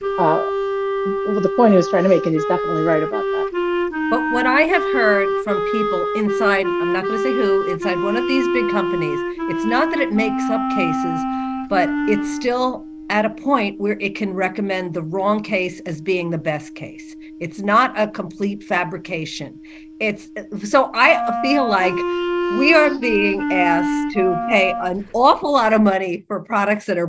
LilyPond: \new Staff \with { instrumentName = "clarinet" } { \time 4/4 \tempo 4 = 77 g'2. gis'4 | g'8 f'8 dis'4 g'4 gis'4 | g'8 f'8 g'4 f'2 | e'4 c'2 d'4 |
dis'1~ | dis'1~ | dis'2. ais4 | f'4. dis'8 d'4 ais4 | }